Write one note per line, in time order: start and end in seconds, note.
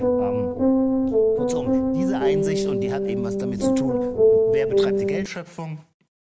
0.00 0.56 B3
0.58 1.11 C4
1.11 1.37 A3
1.37 1.65 B3
1.65 2.19 C4
2.19 3.58 G3
3.60 3.86 C4
3.86 4.14 B3
4.16 4.70 A3
4.70 5.25 G3